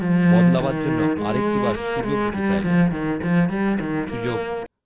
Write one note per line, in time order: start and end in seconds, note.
0.00 0.58 F3
0.60 1.17 D#3
1.17 1.74 G#3
1.74 2.03 A#3
2.03 2.32 G#3
2.33 2.62 G3
2.62 2.91 F3
2.91 3.20 D#3
3.23 3.49 F3
3.49 3.78 G3
3.80 4.08 D#3
4.08 4.66 A#3